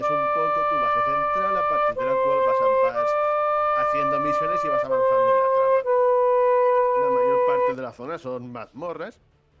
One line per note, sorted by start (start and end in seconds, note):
0.00 1.94 D5
1.95 2.92 C5
2.93 4.86 D5
4.87 5.83 C5
5.83 7.75 B4